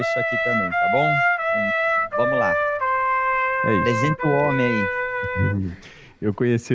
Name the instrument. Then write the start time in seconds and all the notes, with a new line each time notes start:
trumpet
0.00 E5
0.71 F5
1.38 E5
2.12 D5
2.80 C5
4.19 B4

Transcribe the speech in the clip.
isso aqui também, tá bom? Um, vamos lá. É isso. Apresenta o homem aí. Eu conheci